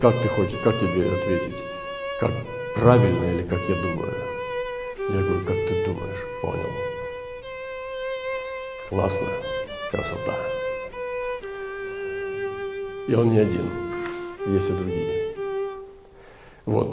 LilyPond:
\new Staff \with { instrumentName = "violin" } { \time 4/4 \tempo 4 = 121 c''4 cis''4 c''4 cis''4~ | cis''4 b'2 cis''4 | b'2 g'4 a'4 | b'2. c''4~ |
c''2 b'4 c''8 d''8 | e''8 c''4. b'4 g'4~ | g'2. f'4~ | f'4 g'4 a'4 g'4 | }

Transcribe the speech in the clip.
как ты хочешь, как тебе ответить? Как правильно или как я думаю? Я говорю, как ты думаешь? Понял. Классно, красота. И он не один, есть и другие. Вот,